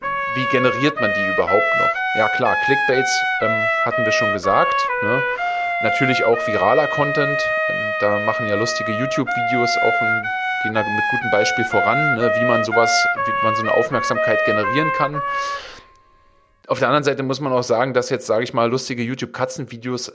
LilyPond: \new Staff \with { instrumentName = "trumpet" } { \time 4/4 \tempo 4 = 123 cis''2 dis''4 e''4 | fis''4 gis''4 fis''4 e''4 | dis''4 cis''4 b'4 f''4~ | f''4 dis''2.~ |
dis''2. f''4~ | f''4 fis''4 gis''4 fis''4 | f''4 dis''4 f''4 cis''4 | dis''8 cis''8 dis''4 c''4 cis''4 | }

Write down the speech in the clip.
wie generiert man die überhaupt noch? Ja klar, Clickbaits ähm, hatten wir schon gesagt. Ne? Natürlich auch viraler Content. Ähm, da machen ja lustige YouTube-Videos auch ein, gehen da mit gutem Beispiel voran, ne? wie man sowas, wie man so eine Aufmerksamkeit generieren kann. Auf der anderen Seite muss man auch sagen, dass jetzt, sage ich mal, lustige YouTube-Katzenvideos